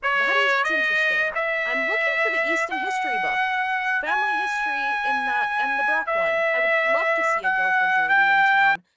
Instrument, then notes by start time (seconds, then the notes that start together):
trumpet
0.02 C#5
0.63 D#5
1.35 E5
2.70 F#5
4.05 G#5
6.06 E5
7.42 F#5
8.08 G5